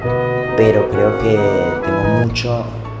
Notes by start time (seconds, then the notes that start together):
0.00 B2 B3 F#4 D#5
0.46 B3 D#4
0.90 A#3 C#4 F#5
1.35 B3 D#4 B4
1.82 E3 E4 G#5
2.02 D#4